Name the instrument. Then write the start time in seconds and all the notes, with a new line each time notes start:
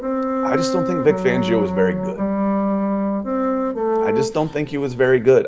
bassoon
0.00 C4
1.07 F#3
2.16 G3
3.23 C4
3.74 A3